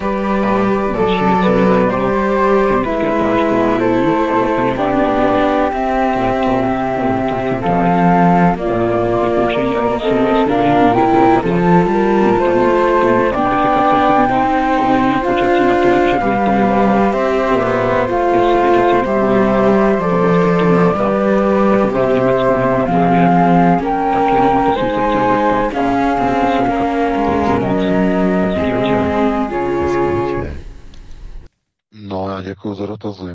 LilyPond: <<
  \new Staff \with { instrumentName = "flute" } { \time 4/4 \tempo 4 = 63 d''2. e''4 | c''4 d''4 e''2 | f''4 d''4. dis''8 f''8 g''8 | a''2 g''2 |
f''2 e''4 f''4 | e''4 d''2 e''4 | f''4 g''4 gis''4 f''4~ | f''4 dis''2 cis''4 | }
  \new Staff \with { instrumentName = "flute" } { \time 4/4 b'4 a'8 b'8 c''4 b'4 | a'4 g'2. | a'4 f'4 ais'8 a'8 ais'4 | a'8 ais'8 c''4 d''4 c''4~ |
c''4 b'4 c''2~ | c''2 b'4 c''4 | gis'4 ais'4 c''4 gis'4 | ais'2 gis'2 | }
  \new Staff \with { instrumentName = "viola" } { \time 4/4 g'4 a'4 g'4 e'4~ | e'4 d'4 c'2~ | c'4 ais4. c'8 d'8 e'8 | f'2 d'4 dis'4 |
f'4 g'2 f'4 | g'4 a'4 g'2 | c'4 cis'4 dis'4 cis'4~ | cis'2 c'4 f'4 | }
  \new Staff \with { instrumentName = "cello" } { \time 4/4 g4 fis4 g4 gis4 | a4 b4 c'4 c4 | f4 ais2 ais,4 | f8 g8 a4 b4 c'4 |
d'4 g4 c'8 b8 a4 | g4 f4 g4 c4 | f4 ais4 gis4 cis'8 c'8 | ais8 gis8 fis4 gis4 cis4 | }
>>